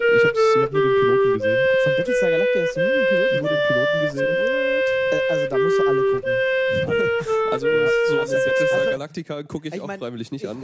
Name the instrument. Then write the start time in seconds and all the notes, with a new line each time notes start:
clarinet
0.00 A#4
0.34 A4
0.71 G4
1.39 C5
2.06 B4
2.75 C5
3.43 D5
4.16 C5
5.51 G4
6.22 C5
6.87 A#4
7.25 A4
7.60 A#4
8.28 C5